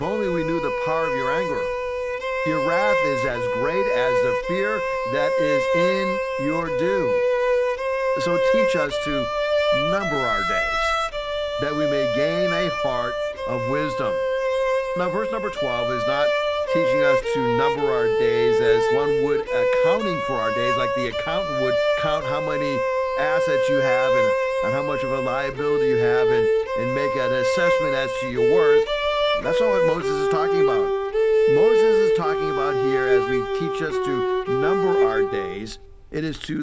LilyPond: \new Staff \with { instrumentName = "violin" } { \time 4/4 \tempo 4 = 54 b'2 c''4 b'4 | c''2 b'4 c''4 | d''4 e''4 d''2 | c''2 d''4 c''8 ais'8 |
a'4. b'8 cis''4 d''4 | c''2. a'4 | c''4. a'8 d''8 b'8 g'4 | a'4 g'4. fis'8 g'4 | }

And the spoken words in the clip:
only we knew the power of your anger. Your wrath is as great as the fear that is in your due. So teach us to number our days, that we may gain a heart of wisdom. Now, verse number 12 is not teaching us to number our days as one would accounting for our days, like the accountant would count how many assets you have and, and how much of a liability you have and, and make an assessment as to your worth. That's not what Moses is talking about. Moses is talking about here as we teach us to number our days, it is to